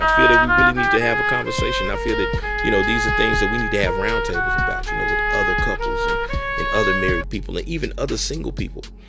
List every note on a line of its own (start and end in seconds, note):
0.00 0.47 D#4
0.47 0.71 F4
0.75 0.99 G4
0.99 1.45 G#4
1.45 1.92 C5
1.92 2.41 A#4
2.42 3.84 G#4
3.84 4.32 A#4
4.32 4.81 F#4
4.86 5.79 G#4
5.79 6.27 A#4
6.29 7.24 C#5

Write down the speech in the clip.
I feel that we really need to have a conversation. I feel that, you know, these are things that we need to have roundtables about, you know, with other couples and, and other married people and even other single people.